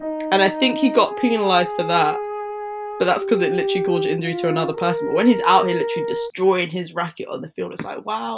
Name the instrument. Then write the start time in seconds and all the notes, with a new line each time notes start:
horn
0.00 D#4
1.04 G#4
3.17 G4
4.21 F4
4.73 A#4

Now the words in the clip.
and I think he got penalized for that. But that's because it literally caused injury to another person. But when he's out here literally destroying his racket on the field, it's like, wow,